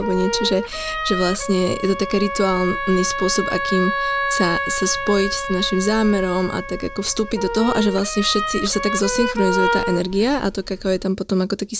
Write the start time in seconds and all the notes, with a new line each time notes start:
0.00 A#4
0.71 D#5
1.38 C#5
7.35 A#4
8.02 D#5
8.72 C#5
9.01 B4
9.35 A#4